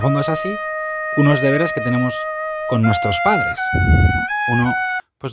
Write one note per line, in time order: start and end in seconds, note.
0.00 2.82 D#5
2.82 3.54 F5
3.56 4.28 F#5
4.28 4.64 G#5
4.64 5.00 F#5